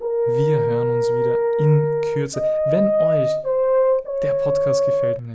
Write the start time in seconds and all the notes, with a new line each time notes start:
0.00 A#4
2.33 D#5
3.44 C5
4.05 C#5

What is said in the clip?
wir hören uns wieder in Kürze. Wenn euch der Podcast gefällt, meine